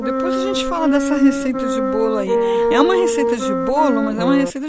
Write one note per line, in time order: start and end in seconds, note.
0.00 0.75 C4
0.75 1.50 C#4
1.52 2.26 C4
2.26 3.38 A#3
3.38 3.73 C4
3.73 4.10 C#4
4.17 4.50 F3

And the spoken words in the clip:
depois a gente fala dessa receita de bolo aí. É, é uma receita de bolo, mas é uma receita